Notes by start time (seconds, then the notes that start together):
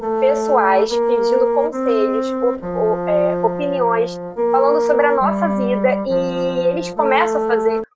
0.00 A3
0.89 A#3
1.71 C4
2.61 F3
4.35 A#3
5.20 G3
6.09 F3
6.95 A3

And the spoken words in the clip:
pessoais, pedindo conselhos, op, op, é, opiniões, falando sobre a nossa vida, e eles começam a fazer